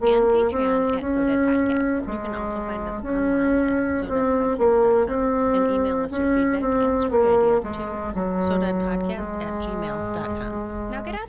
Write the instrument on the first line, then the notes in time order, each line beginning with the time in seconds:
bassoon
0.00 A#3
0.51 C4
1.00 C#4
2.06 G#3
3.02 C#4
4.09 C4
4.58 A#3
5.07 C4
6.10 C#4
6.61 C4
7.10 A#3
7.63 G#3
8.14 F#3
9.15 G#3